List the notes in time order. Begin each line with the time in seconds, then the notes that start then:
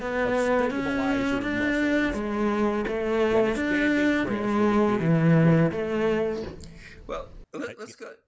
0.00 B3
0.70 C#4
1.42 D4
2.13 G#3
2.87 A3
3.55 D4
4.28 G#3
4.99 E3
5.71 A3